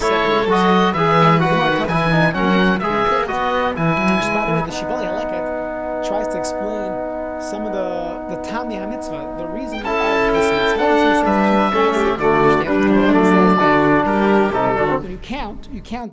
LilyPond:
<<
  \new Staff \with { instrumentName = "oboe" } { \time 4/4 \tempo 4 = 128 cis''4 dis''4 e''4 fis''4 | gis''4 fis''4 e''4 dis''4 | gis''2 fis''2~ | fis''1~ |
fis''1~ | fis''8. g''16 a''4 g''4 fis''4 | e''2 d''4 b'8 c''8 | d''2 ais'4 a'4 | }
  \new Staff \with { instrumentName = "violin" } { \time 4/4 a'2 b'2~ | b'4 ais'4 b'2~ | b'1~ | b'1~ |
b'1~ | b'4 a'2. | b'4 a'8 g'8 fis'4 d'4~ | d'4 fis'4 g'4. fis'8 | }
  \new Staff \with { instrumentName = "trombone" } { \time 4/4 e'4 fis'4 gis'4 fis'4 | e'8 dis'8 cis'4 gis'4 fis'4 | e'2 dis'2~ | dis'1~ |
dis'1~ | dis'4 e'2 d'4~ | d'4 cis'4 a4 g4 | a4 d'2 dis'8 d'16 c'16 | }
  \new Staff \with { instrumentName = "cello" } { \time 4/4 a8 gis8 fis4 e4. dis8 | e4 fis4 gis8 ais8 b4 | e8 fis8 gis8 e8 b2~ | b1~ |
b1~ | b4 cis'2 d'4 | g4 a4 d4 g4 | fis4 d4 g4 c8 d8 | }
>>